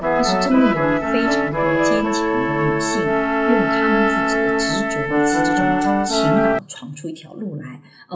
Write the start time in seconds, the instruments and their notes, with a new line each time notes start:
0.00 bassoon E3, clarinet B3, oboe G#4, flute E5
0.23 bassoon F#3, oboe A4
0.49 bassoon G#3, clarinet E4, oboe B4
0.74 bassoon E3, clarinet D4, oboe G#4
1.00 bassoon A3, clarinet C#4, oboe A4
1.25 bassoon D3
1.50 bassoon E3, clarinet E4, oboe G#4, flute D5
1.64 flute C#5
1.76 flute D5
2.01 bassoon A3, oboe A4, flute C#5
3.04 clarinet C#4, flute E5
5.08 bassoon D3, clarinet D4, flute F#5
5.31 bassoon E3
5.55 bassoon F#3
5.83 bassoon G3
6.07 bassoon A3, clarinet C#4, flute E5
6.34 oboe G4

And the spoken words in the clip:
但是真的有非常多坚强的女性，用她们自己的执着以及这种勤劳，闯出一条路来啊！